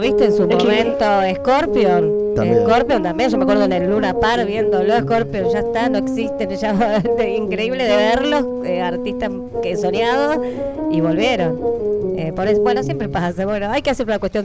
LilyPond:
\new Staff \with { instrumentName = "tuba" } { \time 4/4 \tempo 4 = 145 gis2 cis'2 | gis2 ais4 dis'4 | c'4 cis'8 c'8 ais8 fis8 gis4 | cis4 ais4 c'4 cis'4~ |
cis'4 ais4 fis4 b4~ | b2. ais8 gis8 | ais4 b8 cis'8 dis'4 cis'8 b8 | ais8 gis8 fis4 gis4 cis4 | }